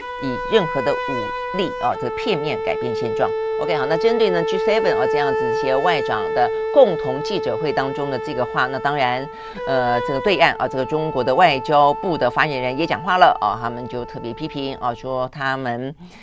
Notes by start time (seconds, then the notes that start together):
0.00 B4
1.92 A4
9.55 B4
10.50 A4